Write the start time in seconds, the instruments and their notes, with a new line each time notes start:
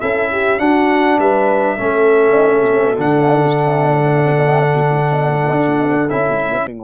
0.00 tuba C#4, trombone E4, horn A4, trumpet E5
0.31 horn G4
0.59 trombone D4, tuba D4, horn F#4, trumpet F#5
1.18 tuba G3, horn B4, trumpet E5
1.77 tuba A3, trombone C#4, horn A4
2.96 tuba D3, trombone D4, trumpet F#5
5.50 tuba D4
6.09 tuba C#4, trombone E4, trumpet E5